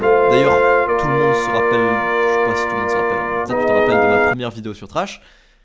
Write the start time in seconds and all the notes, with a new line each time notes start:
0.00 A3 F4 C5 F5
0.86 A#3 A#4 D5
3.48 B3 D#4 G#4 D#5
3.91 F5